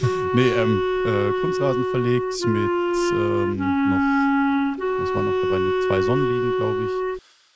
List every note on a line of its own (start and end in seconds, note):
0.00 2.38 F#4
2.38 3.56 F4
3.56 4.76 C#4
4.77 7.17 F#4